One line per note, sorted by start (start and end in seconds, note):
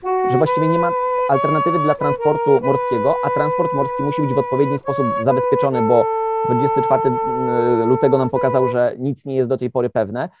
0.02 0.44 F#4
0.44 1.31 B4
1.31 1.96 C#5
1.98 2.17 B4
2.17 2.61 A#4
2.61 4.80 B4
4.83 5.25 C#5
5.25 5.69 B4
5.69 8.32 A4
8.32 8.75 B4